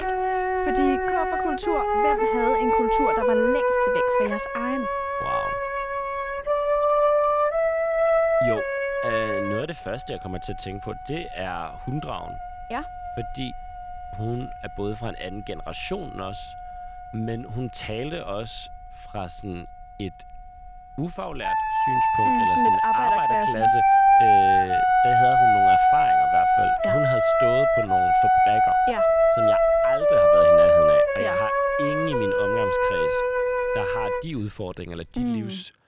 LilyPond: \new Staff \with { instrumentName = "flute" } { \time 4/4 \tempo 4 = 56 fis'4. gis'8 a'4 b'4 | cis''2 d''4 e''4 | cis''4 fis''2.~ | fis''1~ |
fis''1 | a''2 g''4 fis''4~ | fis''4 e''4 fis''4 e''4 | d''4 cis''4 b'2 | }